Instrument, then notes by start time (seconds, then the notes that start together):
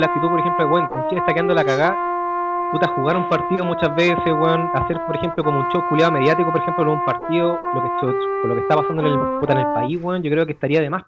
trombone
0.00 F4
0.94 D#4
1.15 F4
1.37 G4
1.82 F4
3.61 E4
4.06 F4
4.92 E4
5.43 F4
7.21 E4
7.63 F4
8.06 G4
9.00 C4
9.46 D4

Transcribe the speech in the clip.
la actitud, por ejemplo, de, bueno, en Chile está quedando la cagada, puta, jugar un partido muchas veces, weón, hacer, por ejemplo, como un show culiado mediático, por ejemplo, en un partido, lo que, con lo que está pasando en el, puta, en el país, weón, yo creo que estaría de más,